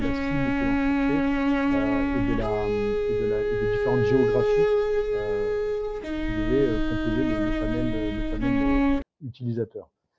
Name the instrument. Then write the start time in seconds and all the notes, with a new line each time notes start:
viola
0.00 C#4
2.42 G#4
6.03 D#4
8.40 C#4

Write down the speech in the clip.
la cible que l'on cherchait et de la et de la et des différentes géographies euh, qui devait euh, composer le, panel, le panel euh, utilisateur.